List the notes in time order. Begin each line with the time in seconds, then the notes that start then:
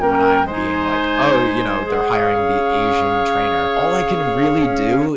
0.00 A#3 C#4 A#4 G5
0.44 G#3 D#4 C5 G#5
1.82 G#4
1.89 F#5
2.11 C#5 F5
2.32 C#3
4.60 C#4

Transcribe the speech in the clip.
when I'm being like, oh, you know, they're hiring the Asian trainer, all I can really do